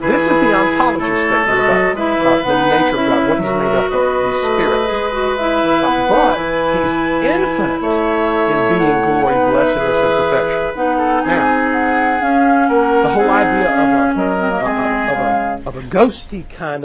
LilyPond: <<
  \new Staff \with { instrumentName = "flute" } { \time 4/4 \tempo 4 = 123 b'2 cis''4 dis''4 | e''4 fis''4 e''2 | dis''2. e''4 | fis''4 gis''2. |
e''2 fis''4. e''8~ | e''2 fis''4 gis''4 | fis''4 f''4 fis''2 | f''4 dis''2 f''4 | }
  \new Staff \with { instrumentName = "oboe" } { \time 4/4 gis'2 a'2 | b'2. ais'4 | b'1~ | b'1 |
cis''2. b'4~ | b'2~ b'8 a'8 gis'4~ | gis'2 ais'4 gis'4~ | gis'4 ais'4 gis'2 | }
  \new Staff \with { instrumentName = "clarinet" } { \time 4/4 e'2. fis'4 | e'4 dis'4 e'4 fis'4~ | fis'2 gis'8 fis'8 e'4~ | e'8 dis'8 e'2.~ |
e'2. dis'4 | gis'2 dis'2~ | dis'4 cis'2 dis'4 | cis'4. c'16 ais16 c'4 gis4 | }
  \new Staff \with { instrumentName = "bassoon" } { \time 4/4 e2 a4 gis8 fis8 | gis8 e8 b4 cis'4 fis4 | b4 a4 gis4. e8 | b4 e2. |
a2. b4 | e2 b4 c'4~ | c'4 cis'4 ais4 c'4 | cis'4 fis4 gis4 cis4 | }
>>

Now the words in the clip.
this is the ontology statement about uh, the nature of God, what He's made up of. He's spirit. Uh, but He's infinite in being, glory, blessedness, and perfection. Now, the whole idea of a, of, of a, of a ghosty kind